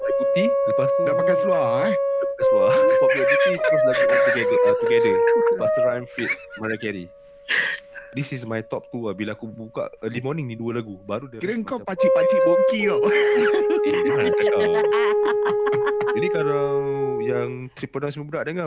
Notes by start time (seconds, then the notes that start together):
0.00 C#5
2.39 C5
3.16 C#5
3.58 D#5
3.95 C#5
4.39 B4
4.79 A#4
5.59 D#5
5.98 C#5
11.97 C5
12.79 G#4